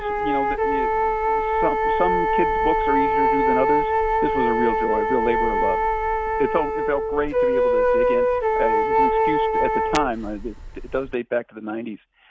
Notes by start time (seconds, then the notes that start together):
0.00 G#4
0.57 A4
7.32 B4
8.41 A4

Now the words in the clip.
This, you know, the, it, some some kids' books are easier to do than others. This was a real joy, a real labor of love it felt it felt great to be able to dig in. Uh, it was an excuse at the time. Uh, it, it does date back to the '90s.